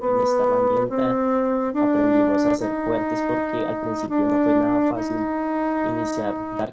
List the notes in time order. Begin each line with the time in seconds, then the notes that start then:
0.00 B3
0.89 C4
1.73 D4
2.59 D#4
4.09 D4
4.94 D#4